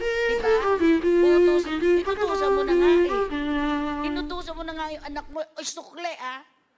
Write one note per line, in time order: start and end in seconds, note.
0.00 0.41 A#4
0.42 0.61 A4
0.61 0.80 G4
0.80 1.00 E4
1.02 1.64 F4
1.65 1.81 D#4
1.81 2.01 F4
2.05 2.15 G4
2.17 2.27 G#4
2.28 2.67 G4
2.67 3.08 F4
3.08 3.29 G4
3.29 4.32 D4